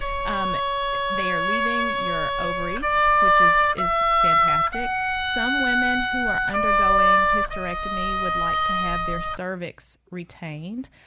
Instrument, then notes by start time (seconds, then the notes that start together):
oboe
0.00 C#5
2.81 D5
3.76 E5
4.71 F#5
6.53 D5
7.50 D#5